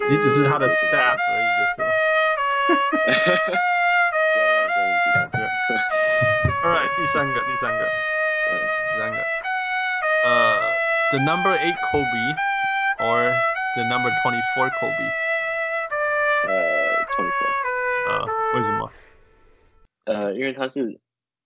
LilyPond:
\new Staff \with { instrumentName = "trumpet" } { \time 4/4 \tempo 4 = 102 gis'4 dis''4 f''4 dis''4 | cis''4 dis''4 f''4 dis''4 | f''4 fis''4 dis''4 cis''4~ | cis''4 dis''2~ dis''8 e''8 |
fis''4 dis''4 e''4 g''4 | fis''4 g''4 e''4 fis''4~ | fis''4 e''2 d''4 | e''4 cis''4 b'4 a'4 | }